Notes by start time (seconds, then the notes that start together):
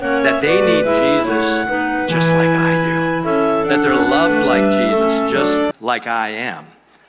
0.00 A#3 C#4 C#5 F#5
0.23 E5
0.39 B3 F#4 B4 D5
0.63 A3
0.83 G#3 E4 E5
1.24 A3 C#5 F#5
1.66 B3 D#4 B4
2.09 E3 E4 G#5
3.23 C#4 A4 E5
3.63 D4 F#5
3.89 C#4
4.06 B3 B4
4.28 A3
4.47 G3 E5
4.89 A3 C#4 A4
5.32 F#3 D4 D5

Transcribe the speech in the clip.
that they need Jesus just like I do, that they're loved like Jesus, just like I am.